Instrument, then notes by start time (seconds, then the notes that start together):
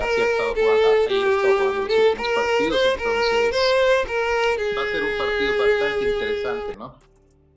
violin
0.00 A#4
0.55 A4
1.08 G4
1.88 A4
2.17 A#4
2.70 C5
2.98 A#4
3.51 C5
4.07 A#4
4.57 G#4